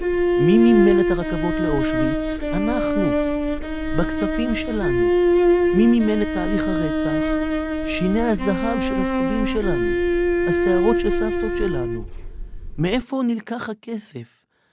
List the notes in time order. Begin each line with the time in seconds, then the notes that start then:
0.00 F4
1.19 D#4
2.40 D4
3.62 D#4
4.80 F4
5.98 D#4
8.37 C4
9.62 F4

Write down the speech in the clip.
מי מימן את הרכבות לאושוויץ? אנחנו. בכספים שלנו. מי מימן את תהליך הרצח? שיני הזהב של הסבים שלנו. השערות של סבתות שלנו. מאיפה נלקח הכסף?